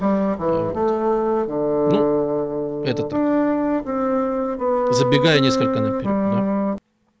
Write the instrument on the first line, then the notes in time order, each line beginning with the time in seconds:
bassoon
0.00 G3
0.38 E3
0.73 A3
1.46 D3
3.10 D4
3.84 C4
4.58 B3
5.30 C4
6.03 G3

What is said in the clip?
Вот. Ну, это так забегая несколько наперед, да.